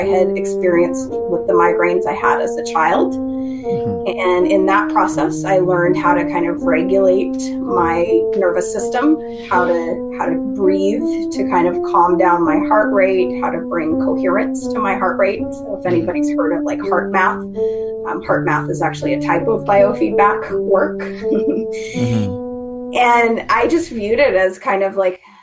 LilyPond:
\new Staff \with { instrumentName = "tuba" } { \time 4/4 \tempo 4 = 82 g4 c'8 ais8 a4 ais4 | c'4 ais4 dis'4 dis4 | dis'16 d'8. c'4. ais8 a4 | ais4 b4 c'8 d'8 e'8 c'8 |
f'8 e'8 d'8 c'8 b4 c'4 | b4 cis'4 d'4 g4 | a4 d4 d'8 cis'8 b8 a8 | g4 a4 b2 | }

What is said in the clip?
had experienced with the migraines I had as a child. Mm-hmm. And in that process, I learned how to kind of regulate my nervous system, how to how to breathe to kind of calm down my heart rate, how to bring coherence to my heart rate. So if mm-hmm. anybody's heard of like HeartMath, um, HeartMath is actually a type of biofeedback work. mm-hmm. And I just viewed it as kind of like